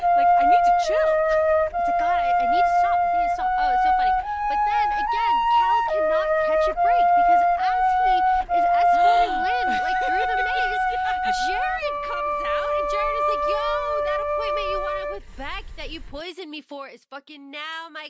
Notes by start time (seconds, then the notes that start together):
0.00 F5
0.84 D#5
1.72 F5
3.36 F#5
4.22 G#5
5.06 A#5
5.88 D#5
6.75 F5
7.57 F#5
8.48 F5
9.25 F#5
11.81 D5